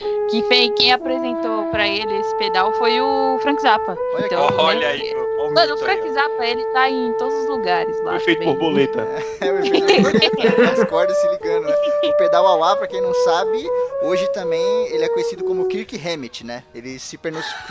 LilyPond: \new Staff \with { instrumentName = "horn" } { \time 4/4 \tempo 4 = 121 gis'2 e'2 | a'1 | b'2 a'2~ | a'1~ |
a'2. g'4~ | g'8 a'8 b'8 c''8 d''4 a'8 d''8~ | d''4. cis''8 b'4 a'8 b'8 | cis''4 b'4 ais'4 fis'4 | }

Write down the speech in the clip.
que quem apresentou pra ele esse pedal foi o Frank Zappa. Olha Então, que- Olha né, aí, ó o Mano, o aí, Frank ó. Zappa, ele tá em todos os lugares lá. Foi feito também. borboleta. É, o efeito borboleta, as cordas se ligando, né? O pedal Wah pra quem não sabe, hoje também ele é conhecido como Kirk Hammett, né? Ele se